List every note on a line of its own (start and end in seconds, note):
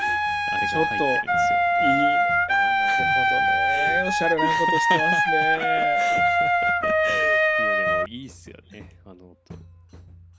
0.00 1.24 G#5
1.26 2.49 F5
2.49 4.03 G5
4.03 4.34 G#5
4.37 4.98 A#5
4.98 5.26 G#5
5.26 5.57 G5
5.59 6.82 F5
6.82 8.05 D#5